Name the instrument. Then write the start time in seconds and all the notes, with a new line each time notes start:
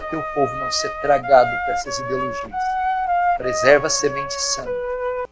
flute
0.00 D#5
1.22 F5
1.85 C#5
2.50 F#5
3.07 F5
3.41 D#5
3.70 C#5
4.64 B4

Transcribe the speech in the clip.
teu povo a não ser tragado por essas ideologias. Preserva a semente santa